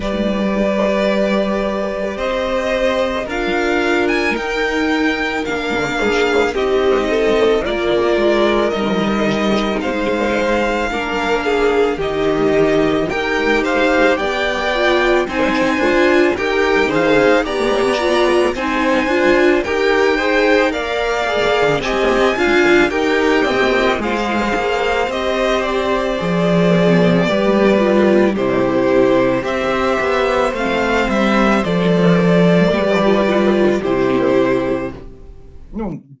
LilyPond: <<
  \new Staff \with { instrumentName = "violin" } { \time 4/4 \tempo 4 = 55 d''2 dis''4 f''8. gis''16 | g''4 f''4 dis''4 d''4 | dis''4 f''2 dis''4 | g''8 f''8 g''4 gis''4 g''8 f''8 |
ais''4 gis''4 g''4 f''4 | gis''4 g''4 f''4 dis''8 d''8~ | d''2 c''4 e''4 | f''8 e''8 d''2 c''4 | }
  \new Staff \with { instrumentName = "violin" } { \time 4/4 b'2 c''4 ais'4~ | ais'4. gis'8 g'8 a'8 ais'4~ | ais'4 c''4 ais'8 gis'8 g'4 | ais'8 c''8 d''4 c''4 ais'8 c''8 |
d''4 c''4 ais'8 c''8 d''4 | dis''8 f''8 ais'8 dis''8 c''2~ | c''4 b'4 g'4 c''4~ | c''2 b'4 g'4 | }
  \new Staff \with { instrumentName = "viola" } { \time 4/4 g'2. f'4 | dis'4 d'4 dis'4 f'4 | dis'2 d'4 dis'4 | g'4. f'8 dis'8 f'8 g'8 gis'8 |
g'8 f'8 dis'8 f'8 g'8 gis'8 ais'8 gis'8 | g'8 f'8 g'4 gis'4 g'4 | gis'4 g'8 f'8 e'4 g'4 | c'4 a'4 g'8 f'8 e'4 | }
  \new Staff \with { instrumentName = "cello" } { \time 4/4 g2 c'4 d'4 | dis'4 ais4 c'4 ais8 gis8 | g4 gis4 ais4 dis4 | dis'4 b4 c'8 d'8 dis'4 |
b4 c'8 d'8 dis'4 ais4 | c'8 d'8 dis'8 c'8 gis8 ais8 c'4 | f4 g4 c4 c'8 b8 | a8 g8 f4 g4 c4 | }
>>